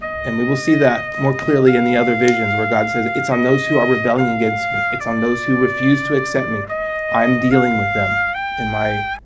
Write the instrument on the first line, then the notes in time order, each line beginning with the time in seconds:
trumpet
0.01 D#5
1.66 F5
3.31 D#5
4.17 F5
5.00 D5
6.68 D#5
7.50 F5
8.34 G5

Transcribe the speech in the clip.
And we will see that more clearly in the other visions where God says, It's on those who are rebelling against me, it's on those who refuse to accept me. I'm dealing with them in my